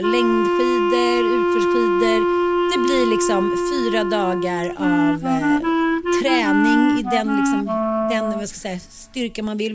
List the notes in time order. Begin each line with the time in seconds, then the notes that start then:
0.00 F4
4.77 D4
5.21 C4
5.39 D4
5.60 E4
6.02 F4
6.23 E4
6.41 D4
7.02 B3
7.23 C#4
7.64 A3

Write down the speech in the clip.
Längdskidor, utförsskidor. Det blir liksom fyra dagar av eh, träning i den, liksom, den vad ska jag säga, styrka man vill.